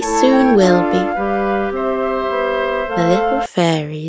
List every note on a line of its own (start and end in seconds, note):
0.00 0.58 A3
0.00 0.59 E4
0.00 0.58 C#5
0.00 0.29 A5
0.31 0.57 G5
0.57 1.16 D4
0.57 1.16 F4
0.57 1.14 A4
0.57 1.72 F5
1.14 1.70 G3
1.14 2.87 G4
1.14 1.72 B4
1.70 2.28 C4
1.70 3.46 C5
1.70 2.89 E5
2.29 2.86 B3
2.87 3.45 A3
2.87 3.45 A4
2.87 3.46 F5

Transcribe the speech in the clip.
soon will be. The little fairy